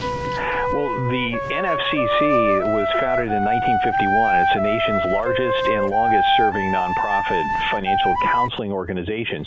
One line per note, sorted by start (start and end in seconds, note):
0.00 1.30 B4
1.31 1.96 C#5
1.96 2.59 D5
2.59 3.24 E5
3.26 3.91 F#5
3.91 4.56 G5
4.56 5.21 E5
5.24 5.89 C5
5.90 6.50 G5
6.50 7.81 A5
7.85 8.14 G5
8.14 8.47 B5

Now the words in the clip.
Well, the NFCC was founded in 1951. It's the nation's largest and longest serving nonprofit financial counseling organization.